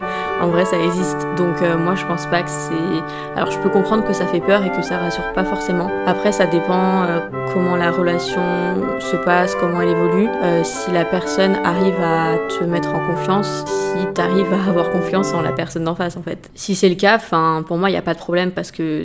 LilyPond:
<<
  \new Staff \with { instrumentName = "trumpet" } { \time 4/4 \tempo 4 = 123 d''4 cis''4 d''2~ | d''2. ais'4 | d''4 e''8 f''8 g''4 fis''4 | g''2. e''4~ |
e''8 f''8 g''4 e''4 d''4 | c''4 g''2 fis''4 | e''2 d''4 a'4 | b'4 c''4 d''4 e''4 | }
  \new Staff \with { instrumentName = "horn" } { \time 4/4 a'1~ | a'2. g'4~ | g'2 a'2 | b'2. g'4~ |
g'2~ g'8 c''8 b'4 | a'4 g'4 a'2 | b'4 a'8 g'8 fis'2 | g'4 e'4 g'2 | }
  \new Staff \with { instrumentName = "trombone" } { \time 4/4 fis'4 e'4 fis'2~ | fis'2. d'4~ | d'4 c'8 d'8 e'4 d'4~ | d'2. c'4~ |
c'4 d'4 c'8 g'4 f'8 | e'4 d'4 e'4. d'8~ | d'8 cis'16 b16 cis'4 d'2~ | d'4 c'4 b4 c'4 | }
  \new Staff \with { instrumentName = "tuba" } { \time 4/4 fis8 g8 a4 d2~ | d2. g8 a8 | b4 c'4 cis'4 d'4 | g2. c4 |
c'4 b4 c'4 g4 | a4 b4 cis'4 d'4 | g4 a4 d2 | g4 a4 f8 e8 d8 c8 | }
>>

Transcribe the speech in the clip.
en vrai, ça existe. Donc euh, moi, je pense pas que c'est. Alors, je peux comprendre que ça fait peur et que ça rassure pas forcément. Après, ça dépend euh, comment la relation se passe, comment elle évolue. Euh, si la personne arrive à te mettre en confiance, si tu arrives à avoir confiance en la personne d'en face, en fait. Si c'est le cas, enfin, pour moi, il n'y a pas de problème parce que